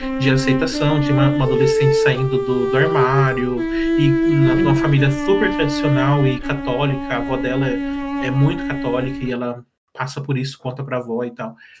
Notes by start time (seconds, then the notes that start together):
0.00 C4
0.72 D4
1.43 A4
2.15 G4
3.57 E4
4.96 D4
6.42 C#4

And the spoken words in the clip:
de aceitação, de uma, uma adolescente saindo do, do armário, e na, Uhum. numa família super tradicional e católica, a avó dela é, é muito católica e ela passa por isso, conta pra avó e tal.